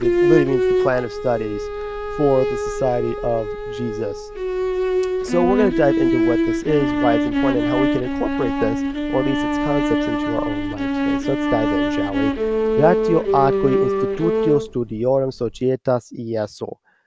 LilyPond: \new Staff \with { instrumentName = "viola" } { \time 4/4 \tempo 4 = 131 f'4 fis'4 gis'2~ | gis'1~ | gis'4. fis'2 b8~ | b8 e'2 d'4. |
cis'8 d'4 cis'2 d'8~ | d'2.~ d'8 cis'8~ | cis'8 d'2 cis'8 a4~ | a4 g2 a4 | }